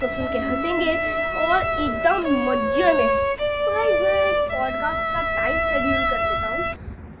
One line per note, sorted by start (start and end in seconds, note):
0.00 2.24 E5
2.24 3.37 C#5
3.38 4.49 D5
4.49 6.76 E5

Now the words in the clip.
को सुन के हंसेंगे और एकदम मज़े में तो मैं एक पॉडकास्ट का टाइम शेड्यूल कर देता हूँ।